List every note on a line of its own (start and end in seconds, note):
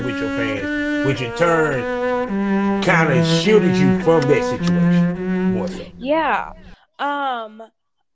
0.00 0.57 C#4
0.59 1.15 D4
1.15 1.72 A#3
1.74 2.27 B3
2.27 2.84 G3
2.89 3.43 E3
3.43 4.01 F#3
4.01 4.58 B3
4.58 5.15 F3
5.15 5.72 F#3